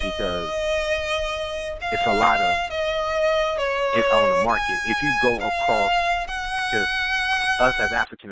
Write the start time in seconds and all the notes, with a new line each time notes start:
0.00 D#5
1.81 F5
2.69 D#5
3.57 C#5
4.49 G#5
5.40 F5
6.27 F#5